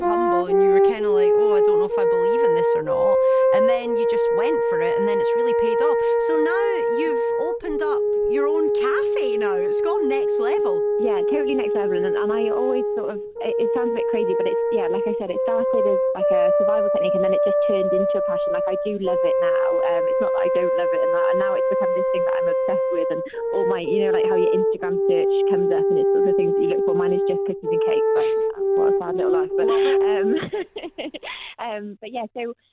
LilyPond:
\new Staff \with { instrumentName = "horn" } { \time 4/4 \tempo 4 = 63 f'8 g'8 gis'4 ais'4 c''4 | ais'1 | gis'1~ | gis'2 ais'2 |
c''4 d''2. | c''1~ | c''8 ais'8 a'4 g'2~ | g'4 a'4 g'8 fis'8 g'4 | }